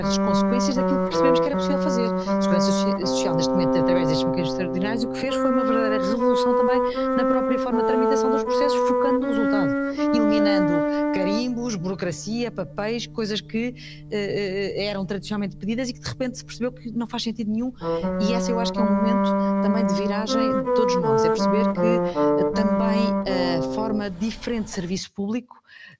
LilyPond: \new Staff \with { instrumentName = "bassoon" } { \time 4/4 \tempo 4 = 80 g4 fis8 e8 fis4 g4 | c2. c'4~ | c'16 b4 c'4 a4 b8.~ | b16 cis'4 d'2 d8.~ |
d1~ | d2.~ d8. e16 | fis4 g2 c'8 b8 | a8 g8 f8 d8 g4 c4 | }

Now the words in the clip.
as consequências daquilo que percebemos que era possível fazer. A segurança social neste momento, através destes mecanismos extraordinários, o que fez foi uma verdadeira revolução também na própria forma de tramitação dos processos, focando no resultado, eliminando carimbos, burocracia, papéis, coisas que que uh, eram tradicionalmente pedidas e que de repente se percebeu que não faz sentido nenhum. E essa eu acho que é um momento também de viragem de todos nós, é perceber que uh, também a forma diferente de serviço público